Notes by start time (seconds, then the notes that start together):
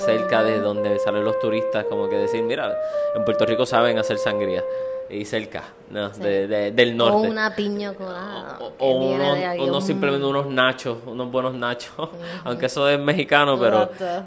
0.00 D5
0.74 C5
1.81 A#4
2.58 D#5
2.92 D5
3.68 C5
5.14 A#4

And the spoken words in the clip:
cerca de donde salen los turistas, como que decir, mira, en Puerto Rico saben hacer sangría. Y cerca, ¿no? De- de- del norte. O una piña colada. O, que o de ahí, o no simplemente unos nachos, unos buenos nachos, aunque eso es mexicano, pero, Exacto.